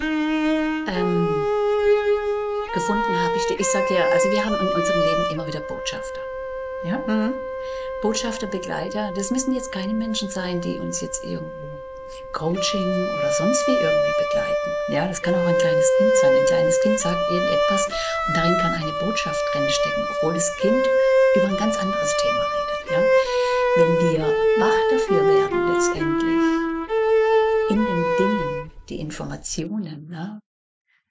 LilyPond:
\new Staff \with { instrumentName = "violin" } { \time 4/4 \tempo 4 = 67 dis'4 gis'2 ais'4 | c''4 d''4 c''2~ | c''1~ | c''2 d''2~ |
d''4 c''2 d''4 | e''4 d''2 c''4 | d''4. c''8 b'4 a'4 | g'8 f'8 e'4 a'4 b'4 | }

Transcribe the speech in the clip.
Ähm, gefunden habe ich den. Ich sage ja, also wir haben in unserem Leben immer wieder Botschafter. Ja? Mhm. Botschafter, Begleiter, das müssen jetzt keine Menschen sein, die uns jetzt irgendwo Coaching oder sonst wie irgendwie begleiten. Ja, das kann auch ein kleines Kind sein. Ein kleines Kind sagt irgendetwas und darin kann eine Botschaft drinstecken, obwohl das Kind über ein ganz anderes Thema redet. Ja, wenn wir wach dafür werden, letztendlich in den Dingen, die Informationen, ja,